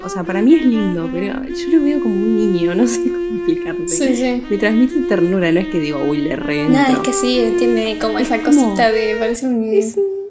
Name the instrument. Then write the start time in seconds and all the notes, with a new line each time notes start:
viola
0.00 G4
0.25 F4
0.49 D#4
0.72 D4
0.99 C4
1.49 F4
4.42 D#4
4.90 F4
5.41 D#4
6.39 D4
6.89 G4
7.33 F4
7.86 D#4
8.86 A#4